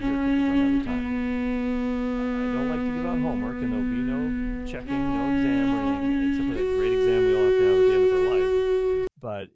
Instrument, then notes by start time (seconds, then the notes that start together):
viola
0.00 C#4
0.86 B3
4.87 C#4
6.55 F#4